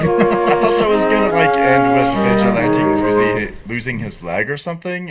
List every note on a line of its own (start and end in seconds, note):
0.00 0.87 A#3
0.00 0.86 F4
0.00 0.85 A#4
0.00 0.87 C#5
0.85 1.29 C4
0.85 1.30 D#4
0.85 2.13 G#4
0.85 1.31 D#5
1.30 2.13 C#4
1.30 2.35 C#4
1.30 2.13 F5
2.13 2.55 G3
2.13 2.57 A#4
2.13 2.56 D#5
2.35 2.57 A#3
2.55 2.97 D#3
2.55 3.43 D#4
2.55 2.81 G#4
2.55 3.00 C#5
2.81 3.01 G4
2.98 3.41 G#3
2.98 3.44 G#4
2.98 3.43 C5